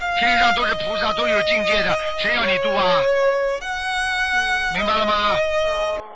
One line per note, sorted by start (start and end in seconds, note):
0.00 0.59 F5
0.59 2.39 D#5
2.41 3.61 C#5
3.61 4.78 F#5
4.78 5.98 D#5